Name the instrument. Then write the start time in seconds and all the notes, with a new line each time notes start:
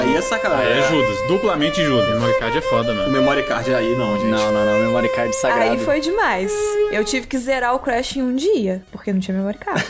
violin
0.00 A#4
0.18 C5
1.60 D5
2.21 C5
2.42 A#4
2.61 C5
2.81 D5
3.61 C5
6.22 A#4
6.42 G#4